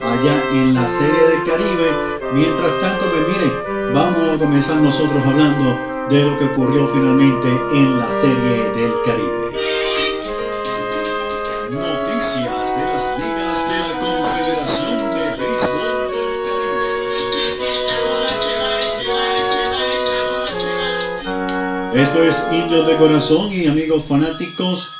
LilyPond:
<<
  \new Staff \with { instrumentName = "flute" } { \time 4/4 \tempo 4 = 82 e''4 c''4 d''4 dis''4 | d''2 c''2~ | c''4 d''2.~ | d''4 dis''2. |
e''4 fis''4 gis''4 fis''4 | e''4 dis''4 cis''2 | dis''4 e''4 fis''4 dis''4 | cis''8 b'8 ais'4 gis'4 fis'4 | }
  \new Staff \with { instrumentName = "oboe" } { \time 4/4 c''4 a'4 b'4 c''4~ | c''4 b'4 g'2~ | g'8 a'8 ais'2.~ | ais'2 c''2 |
cis''4 b'2.~ | b'8 ais'8 b'4 cis''2 | b'2 cis''4 b'4 | gis'4 fis'4 f'4 dis'4 | }
  \new Staff \with { instrumentName = "clarinet" } { \time 4/4 g'4 f'2 g'4 | gis'4 g'8 f'8 dis'2~ | dis'4 f'2 g'4 | gis'8 f'8 g'4 gis'2~ |
gis'4 fis'4 e'4 dis'4 | e'4 fis'2.~ | fis'4 gis'4 fis'2 | gis'4 cis'4 ais2 | }
  \new Staff \with { instrumentName = "bassoon" } { \time 4/4 c4 f4 e8 d8 c4 | f4 g4 c2 | c'4 ais4 gis4 g4 | ais4 dis4 gis2 |
cis'4 dis'4 e'4 b4 | cis'4 b4 ais2 | b8 ais8 gis4 ais4 b4 | f4 fis4 d4 dis4 | }
>>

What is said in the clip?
allá en la serie del Caribe. Mientras tanto, pues mire, vamos a comenzar nosotros hablando de lo que ocurrió finalmente en la Serie del Caribe. Noticias de las ligas de la Confederación de Béisbol del Caribe. La bola se va y se va y se va y la bola se va. Esto es Indios de Corazón y amigos fanáticos,